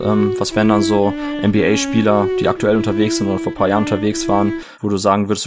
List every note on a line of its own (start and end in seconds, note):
0.00 0.48 F#4
0.51 1.01 E4
1.01 1.53 D4
1.54 2.05 C#4
2.05 2.56 F#4
2.56 3.56 E4
3.56 4.08 D4
4.12 4.63 E4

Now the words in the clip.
Ähm, was wären dann so NBA-Spieler, die aktuell unterwegs sind oder vor paar Jahren unterwegs waren, wo du sagen würdest,